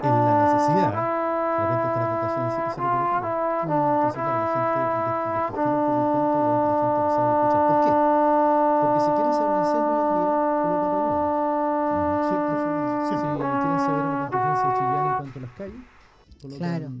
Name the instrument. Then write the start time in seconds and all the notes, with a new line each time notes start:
trombone
0.00 D4
0.92 E4
2.78 F4
3.22 E4
3.67 D4
4.14 E4
5.55 D4
13.41 C#4
14.31 F#4